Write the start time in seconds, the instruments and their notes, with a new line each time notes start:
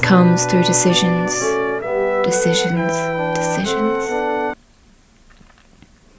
0.00 tuba B2, trombone D4, horn F#4, trumpet B4
0.89 tuba B3, trumpet D5
1.37 tuba A3, trombone C#4
1.81 tuba G3, trombone B3, horn G4, trumpet E5
2.27 tuba F#3, horn A4, trumpet F#5
2.71 tuba E3, trombone E4, horn B4, trumpet G5
3.16 trombone D4
3.63 tuba A3, trombone C4, horn A4, trumpet F#5
4.07 tuba B3, trombone D4